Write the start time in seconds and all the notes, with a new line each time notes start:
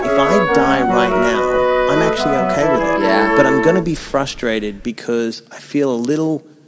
0.00 C#4 G#4 C#5 E5
0.25 B3
0.45 A#3 C#4 F#5
0.67 G#3
0.86 F#3 F#4 B4
1.08 A#4 E5
1.31 B3 B4 D#5
1.94 A3
2.14 G#3 B3 E5
2.37 F#3
2.58 E3 E4 A4
2.78 G#4 D5
2.99 A3 A4 C#5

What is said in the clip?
If I die right now, I'm actually okay with it. Yeah. But I'm going to be frustrated because I feel a little